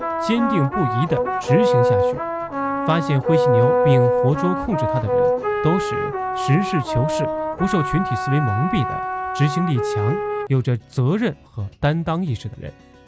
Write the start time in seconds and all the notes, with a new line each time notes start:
0.00 E4
0.35 C#4
0.71 F#4
1.08 B3
1.25 F#4
1.46 B3
2.16 E4
2.50 C#4
3.24 B3
4.32 C#4
4.71 D#4
5.05 B3
5.42 G#4
6.12 F#4
6.85 D#4
7.59 F#4
9.75 G#4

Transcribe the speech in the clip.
坚定不移地执行下去。发现灰犀牛并活捉控制它的人，都是实事求是、不受群体思维蒙蔽的、执行力强、有着责任和担当意识的人。